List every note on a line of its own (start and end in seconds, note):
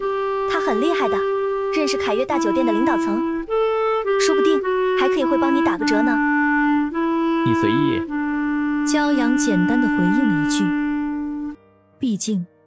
0.00 2.28 G4
2.28 3.44 E4
3.47 4.04 A4
4.04 4.61 G4
4.61 5.19 F#4
5.19 5.76 E4
5.77 6.91 D4
6.91 8.06 E4
8.07 11.53 D4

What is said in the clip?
他很厉害的，认识凯悦大酒店的领导层，说不定还可以会帮你打个折呢。”你随意。骄阳简单的回应了一句。毕竟。